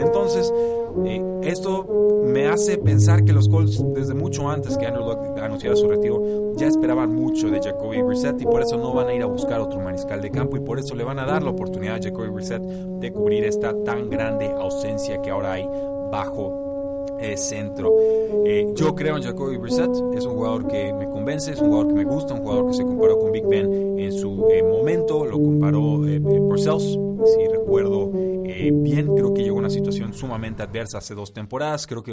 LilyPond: \new Staff \with { instrumentName = "tuba" } { \time 4/4 \tempo 4 = 64 ais4 fis4 gis4 gis,4 | cis4 cis'4 gis4 dis'4 | cis'8 b8 ais8 b8 cis'4 cis4 | fis2 gis4 cis'4~ |
cis'2. a8 gis8 | fis4 b4 cis'4 d'8 cis'8 | b8 a8 g4 a4 d4 | g4 a8 g8 fis8 d8 g4 | }